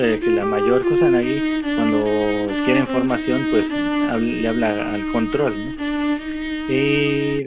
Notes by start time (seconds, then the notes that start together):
0.01 D#4
0.21 F4
0.41 G4
0.82 F4
1.22 D#4
1.62 D4
2.05 D#4
2.48 D4
2.85 C4
3.09 D#4
3.69 D4
4.12 D#4
5.78 D4
6.19 D#4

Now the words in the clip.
de que la mayor Kusanagi, cuando quiere información, pues le habla al control, ¿no? Y